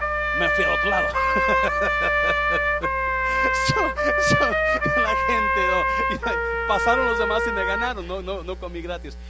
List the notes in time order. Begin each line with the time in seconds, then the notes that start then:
0.00 D5
1.14 C5
1.67 D5
2.82 C5
3.96 D5
4.50 D#5
4.80 D5
5.06 C5
6.22 A#4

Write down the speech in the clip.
Me fui al otro lado. La gente pasaron los demás y me ganaron, no, no, no comí gratis.